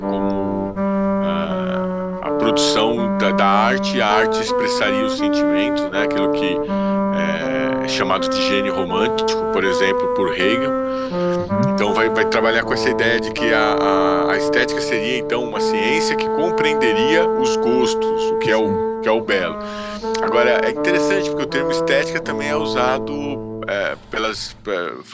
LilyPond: \new Staff \with { instrumentName = "bassoon" } { \time 4/4 \tempo 4 = 81 g,4 g4 fis4 d4 | g4. a8 b8 c'8 d'4 | d4 g4 c4 c'4 | a4 b4 c'4 f8 g8 |
a4 a,4 d2~ | d4 a2.~ | a2 gis4 a4 | d4 e4 a,2 | }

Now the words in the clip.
como uh, a produção da, da, arte, a arte expressaria os sentimentos, né? aquilo que é, chamado de gênio romântico, por exemplo, por Hegel. Uhum. Então vai, vai trabalhar com essa ideia de que a, a, a, estética seria então uma ciência que compreenderia os gostos, o que é o, que é o belo. Agora, é interessante porque o termo estética também é usado é, pelas é,